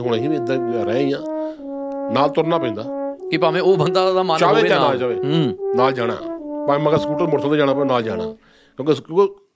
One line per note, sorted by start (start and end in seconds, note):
0.00 1.15 F4
1.15 1.55 D#4
1.56 2.36 C#4
2.37 2.77 E4
2.77 3.17 C#4
3.19 4.37 F#4
4.37 4.77 G#4
4.81 5.57 F#4
5.57 5.96 G4
5.96 6.16 F#4
6.19 6.38 E4
6.38 7.56 D4
7.56 7.96 C#4
7.97 8.37 A3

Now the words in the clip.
ਹੁਣ ਅਸੀਂ ਵੀ ਇਦਾਂ ਰਹੇ ਹੀ ਨਾਲ ਤੁਰਨਾ ਪੈਂਦਾ। ਕਿ ਭਾਵੇਂ ਉਹ ਬੰਦਾ ਦਾ ਮਨ ਹੋਵੇ ਨਾ ਜਾਵੇ। ਹੂੰ। ਨਾਲ ਜਾਣਾ। ਭਾਵੇਂ ਮਗਰ ਸਕੂਟਰ ਮੋਟਰਸਾਈਕਲ ਤੇ ਜਾਣਾ ਪਵੇ ਨਾਲ ਜਾਣਾ। ਕਿਉਂਕਿ